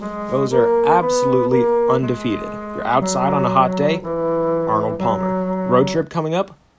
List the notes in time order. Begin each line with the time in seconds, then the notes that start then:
0.00 G#3
0.50 A#3
0.99 B3
1.49 A#3
2.00 G#3
3.00 F#3
4.02 E3
4.98 F#3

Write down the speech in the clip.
Those are absolutely undefeated. If you're outside on a hot day, Arnold Palmer. Road trip coming up,